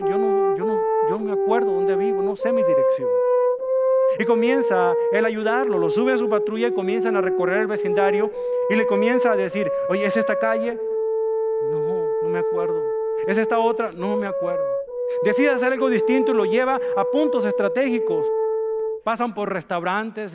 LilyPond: \new Staff \with { instrumentName = "horn" } { \time 4/4 \tempo 4 = 101 g'4 a'4 g'2 | c''4 b'4 c''4 ais'4~ | ais'4 gis'2 fis'4~ | fis'4 gis'4 b'2 |
cis''2 a'2~ | a'2.~ a'8 b'8 | cis''4 b'4. a'4. | b'2 a'2 | }